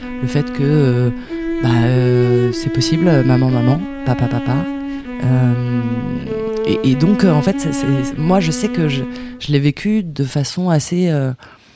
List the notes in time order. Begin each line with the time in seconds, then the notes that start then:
0.00 B3
1.29 E4
1.91 F#4
2.52 E4
3.49 D4
3.78 C#4
5.05 B3
6.26 A3
6.91 B3
7.51 C#4
8.15 B3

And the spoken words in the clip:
le fait que euh, bah euh, c'est possible euh, maman maman papa papa Euh, et, donc euh, en fait moi je sais que je, l'ai vécu de façon assez euh,